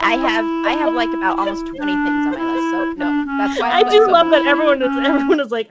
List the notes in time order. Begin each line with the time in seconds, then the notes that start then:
0.01 E4
1.77 D4
2.36 E4
2.95 D4
3.25 C#4
3.58 B3
4.16 E4
4.78 C#4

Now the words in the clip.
I have, I have like about almost 20 things on my list. So no, that's why I, I do so love that everyone is, everyone is like,